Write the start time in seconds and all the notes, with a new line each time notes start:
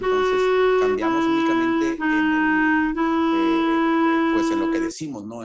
0.00 F#4
0.98 E4
1.97 D#4
2.93 E4